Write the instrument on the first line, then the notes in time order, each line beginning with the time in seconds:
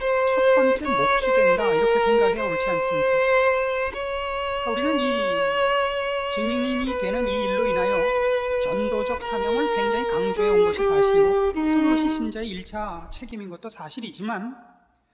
violin
0.00 C5
0.84 C#5
1.21 C5
1.57 A#4
2.36 C5
3.94 C#5
6.86 B4
9.20 A#4
10.36 G#4
10.77 G4
11.53 D#4